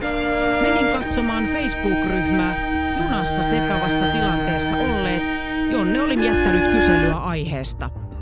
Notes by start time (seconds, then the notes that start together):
0.00 A#3 D4 A#4 F5
1.00 D#4 G5
2.98 D#3
5.16 D#4
6.15 D4 F4 G#5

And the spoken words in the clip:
Menin katsomaan Facebook-ryhmää junassa sekavassa tilanteessa olleet, jonne olin jättänyt kyselyä aiheesta.